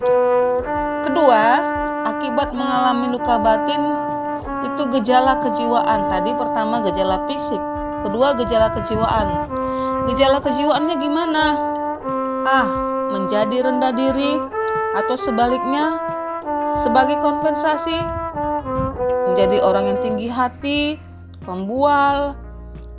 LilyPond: \new Staff \with { instrumentName = "trombone" } { \time 4/4 \tempo 4 = 95 b4 d'2. | cis'4 d'2 cis'4 | d'1~ | d'4 e'4. d'8 c'4~ |
c'8 d'8 e'4 d'4 c'4~ | c'4. d'8 e'8 c'8 a'4 | g'8 f'8 e'4 d'2 | e'4 d'8 c'8 b2 | }